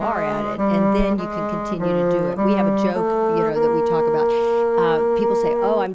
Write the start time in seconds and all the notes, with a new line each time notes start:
0.00 G#3
0.57 G3
1.17 G#3
1.79 F3
2.36 G3
2.93 A3
3.54 A#3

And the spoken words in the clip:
are at it, and then you can continue to do it. We have a joke, you know, that we talk about. Uh, people say, "Oh, I'm